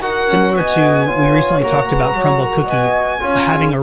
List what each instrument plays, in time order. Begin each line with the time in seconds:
0.00 double bass D#4, trombone F#4, horn A#4, violin F#5
0.27 double bass C#4
0.53 double bass B3, horn D#5, violin G#5
1.06 trombone F4, horn C#5
1.61 double bass A#3, trombone F#4, violin A#5
1.88 double bass G#3, horn B4
2.14 double bass F#3, horn C#5
2.41 horn A#4
2.64 double bass B3, horn D#5, violin G#5
3.19 double bass C#4, trombone F4, horn C#5
3.51 horn G#4